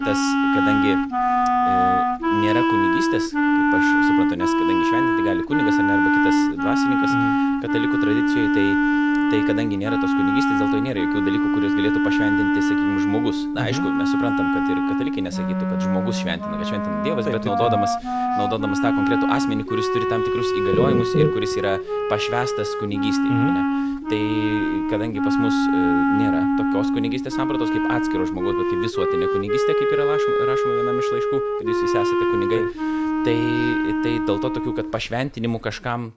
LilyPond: \new Staff \with { instrumentName = "clarinet" } { \time 4/4 \tempo 4 = 55 cis'4 b4 e'4 d'4 | e'4 d'4 cis'4 d'4~ | d'4 cis'4 d'2~ | d'8 cis'4. fis4 gis4 |
ais8 b8 cis'4 fis'2 | gis'4 cis'4 dis'4 cis'4~ | cis'4 dis'4 f'8 g'8 gis'4~ | gis'4 f'4 dis'2 | }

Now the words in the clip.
tas, kadangi nėra kunigystės, kaip aš suprantu, nes kadangi šventinti gali kunigas ar ne, arba kitas dvasininkas mhm. katalikų tradicijoje, tai Tai kadangi nėra tos kunigystės, dėl to nėra jokių dalykų, kuriuos galėtų pašventinti, sakykime, žmogus. Na, mhm. aišku, mes suprantam, kad ir katalikai nesakytų, kad žmogus šventina, kad šventina Dievas, taip, bet taip, naudodamas, taip. naudodamas tą konkretų asmenį, kuris turi tam tikrus įgaliojimus ir kuris yra pašvestas kunigystėje. Mhm. Tai kadangi pas mus e, nėra tokios kunigystės sampratos kaip atskiro žmogaus, bet kaip visuotinė kunigystė, kaip yra rašoma, rašoma vienam iš laiškų, kad jūs visi esate kunigai, tai, tai dėl to tokių, kad pašventinimų kažkam